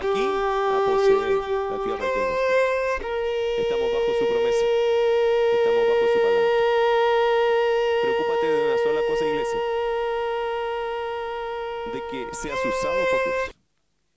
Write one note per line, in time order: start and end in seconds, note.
0.01 2.00 G4
2.00 3.00 C5
3.02 12.48 A#4
12.48 13.48 C5